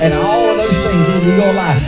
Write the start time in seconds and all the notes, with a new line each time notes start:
0.00 D4 F4 A4 D5
0.31 B4
0.59 C4 G4 C5 E5
0.93 A#3
1.21 A3 A4 F#5